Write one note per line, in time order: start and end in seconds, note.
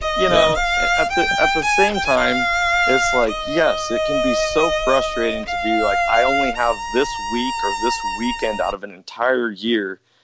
0.01 0.55 D#5
0.55 1.09 F5
1.09 1.62 G5
1.62 1.89 G#5
1.94 2.05 G5
2.05 2.17 G#5
2.17 3.26 F5
3.28 5.46 D#5
5.47 6.54 F5
6.54 8.72 A#5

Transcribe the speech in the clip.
you know at the at the same time it's like yes it can be so frustrating to be like i only have this week or this weekend out of an entire year